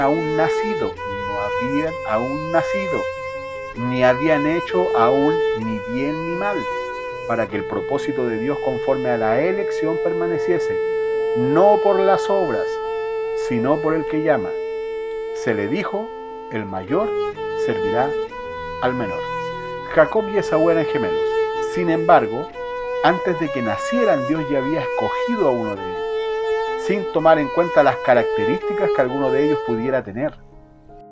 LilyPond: \new Staff \with { instrumentName = "violin" } { \time 4/4 \tempo 4 = 64 a'4 b'4 c''2 | b'4 a'4 b'2 | a'1~ | a'1~ |
a'2 gis'8 a'4 b'8~ | b'4. a'2~ a'8 | b'4 cis''4 b'4. a'8~ | a'4 b'4 a'8 gis'8 a'4 | }